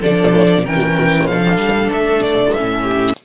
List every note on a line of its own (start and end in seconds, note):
0.00 0.64 F3
0.00 0.65 D4
0.00 0.63 A4
0.00 0.66 D5
0.63 1.29 E3
0.63 1.28 C#4
0.63 1.27 A#4
0.63 1.26 G5
1.26 1.57 F3
1.26 2.56 D4
1.26 2.82 A4
1.26 1.89 F5
1.57 1.89 G3
1.92 2.54 A3
1.92 2.22 E5
2.22 2.53 D5
2.53 3.14 A2
2.53 3.14 C#4
2.53 3.14 E5
2.82 3.14 G4